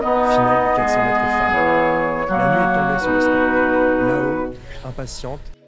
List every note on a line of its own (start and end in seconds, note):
0.00 2.26 B3
0.00 0.79 B3
0.00 0.76 D#4
0.00 1.50 D#5
0.76 1.52 G#3
0.76 2.26 G#4
1.52 2.27 E3
1.52 3.00 C#5
2.27 3.03 F#3
2.27 3.01 A#3
2.27 4.53 F#4
3.00 4.54 B2
3.00 4.51 D#4
3.00 4.50 B4